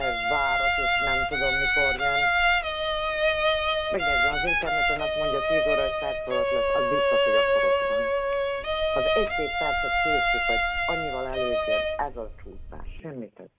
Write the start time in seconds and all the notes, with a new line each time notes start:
0.00 F5
1.31 F#5
1.99 F5
2.62 D#5
3.99 F5
4.32 F#5
4.46 G#5
4.66 F5
4.98 D#5
6.30 C#5
8.64 D#5
9.29 F5
11.33 D#5